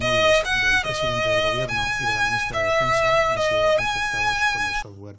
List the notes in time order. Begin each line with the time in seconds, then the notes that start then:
0.00 D#5
0.44 F#5
0.83 D#5
1.68 G#5
2.53 E5
3.36 D#5
3.78 G#5